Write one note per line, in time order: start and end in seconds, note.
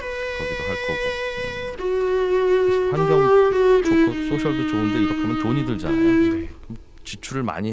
0.00 1.75 B4
1.78 2.95 F#4
2.96 3.52 G4
3.52 3.81 F#4
3.84 4.10 E4
4.10 5.85 D#4
5.87 6.45 E4